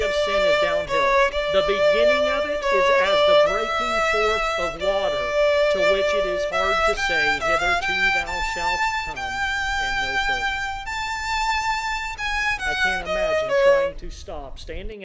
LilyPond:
\new Staff \with { instrumentName = "violin" } { \time 4/4 \tempo 4 = 138 d''2 cis''4 d''4~ | d''2 cis''4 d''4 | e''2. d''4~ | d''2. e''4 |
g''4 e''8 f''8 g''4 a''4~ | a''4 g''2.~ | g''4 a''2. | gis''4 fis''4 dis''4 cis''4 | }